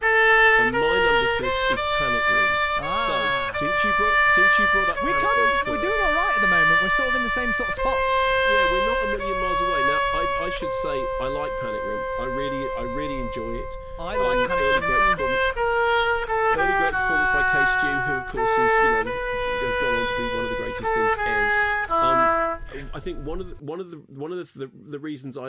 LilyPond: \new Staff \with { instrumentName = "oboe" } { \time 4/4 \tempo 4 = 85 a'4 ais'4 c''8 d''4. | cis''4 d''2 cis''4 | d''2. c''4~ | c''4 cis''2 c''4~ |
c''1 | b'8 c''8 d''8 c''8 ais'4 a'8 g'8 | fis'2 a'4 b'4~ | b'4. a'8 gis'4 e'4 | }